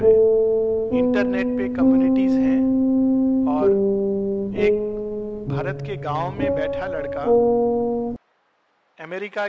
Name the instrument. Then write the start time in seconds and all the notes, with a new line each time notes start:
tuba
0.00 A3
0.90 B3
1.78 C4
3.60 G3
4.56 G#3
5.46 C#3
6.38 C#4
7.24 A#3